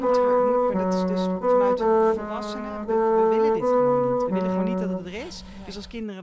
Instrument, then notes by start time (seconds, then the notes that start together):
bassoon
0.00 B3
0.72 F#3
1.40 B3
1.78 A3
2.15 G#3
2.86 A3
3.58 B3
4.29 F#3